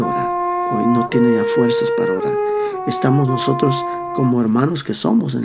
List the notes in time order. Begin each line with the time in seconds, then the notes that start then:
0.00 F4
1.12 A#4
2.18 G#4
2.72 F#4
3.26 F4